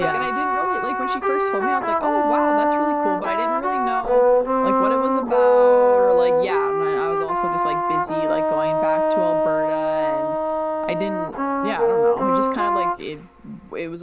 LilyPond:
\new Staff \with { instrumentName = "trombone" } { \time 4/4 \tempo 4 = 148 fis'2. g'4 | fis'8 e'8 d'2. | e'4 fis'4 b4 c'4~ | c'4 b2. |
g'2 f'2 | dis'1~ | dis'1 | cis'4 ais4 c'4 f'4 | }